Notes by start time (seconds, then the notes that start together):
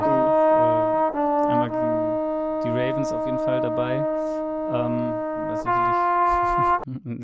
0.00 D#4
1.12 D4
1.68 D#4
5.65 F4